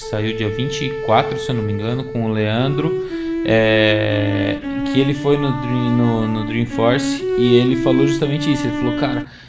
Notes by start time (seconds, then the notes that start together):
0.01 A4
2.56 F#4
3.09 E4
4.08 D4
4.62 C#4
5.13 D4
6.69 C#4
7.19 F#4
7.69 E4
8.23 D4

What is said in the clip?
saiu dia 24, se eu não me engano, com o Leandro, é, que ele foi no, Dream, no, no Dreamforce e ele falou justamente isso. Ele falou, cara,